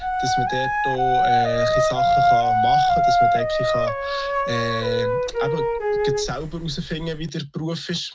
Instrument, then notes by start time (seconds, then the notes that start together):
flute
0.00 F#5
0.46 G#5
0.96 F#5
1.44 D#5
1.94 F5
2.41 F#5
2.89 F5
3.37 D#5
3.86 C#5
4.81 B4
5.33 A#4
5.79 G#4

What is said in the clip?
dass man dort auch, äh, Sachen kann machen kann, dass man dort kann, äh, eben selber herausfinden wie der Beruf ist.